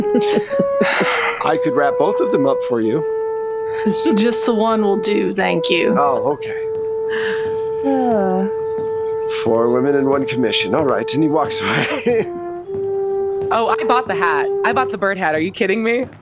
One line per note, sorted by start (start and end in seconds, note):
0.00 0.46 G#4
0.47 0.94 C#5
0.96 1.14 B4
1.14 1.37 A#4
1.40 2.80 B4
2.80 5.38 A4
5.39 6.32 B4
6.36 12.21 A4
12.21 12.65 F4
12.65 13.58 G4
13.61 14.07 A4
14.07 15.01 G4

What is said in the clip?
I could wrap both of them up for you. Just the one will do. Thank you. Oh, okay. Uh. Four women and one commission. All right, and he walks away. Oh, I bought the hat. I bought the bird hat. Are you kidding me?